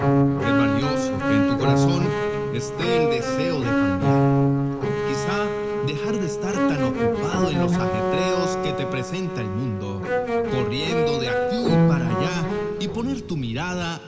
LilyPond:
\new Staff \with { instrumentName = "double bass" } { \time 4/4 \tempo 4 = 149 cis4 cis'4 c'4 cis'4 | cis4 gis2 ais4 | c'4 cis'4 cis2 | gis1~ |
gis16 cis'8 c'8 ais8 gis8 fis8 f8 fis8.~ | fis1~ | fis4 b8 ais8 gis4 ais4 | b4 e4 fis4 gis4 | }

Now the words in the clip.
Pero es valioso que en tu corazón esté el deseo de cambiar. Quizá dejar de estar tan ocupado en los ajetreos que te presenta el mundo, corriendo de aquí para allá y poner tu mirada